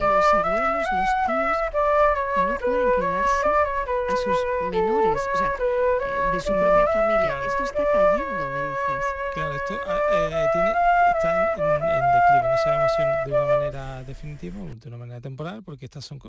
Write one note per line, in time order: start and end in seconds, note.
0.00 0.43 D5
0.43 0.85 E5
0.85 1.27 F#5
1.27 1.70 E5
1.73 2.15 D5
2.15 2.58 C#5
2.60 3.00 B4
3.00 3.42 C#5
3.42 3.64 D5
3.64 3.85 C#5
3.86 4.71 B4
4.72 5.14 A4
5.14 5.57 C#5
5.59 5.99 B4
5.99 6.42 C#5
6.45 6.86 D5
6.86 7.28 E5
7.28 7.71 C#5
7.74 8.17 D5
8.17 9.86 C#5
9.86 10.29 D5
10.31 10.73 E5
10.73 11.13 F5
11.13 11.56 E5
11.57 11.79 D5
11.80 12.00 E5
12.00 12.42 F5
12.42 13.27 E5
13.30 13.73 D5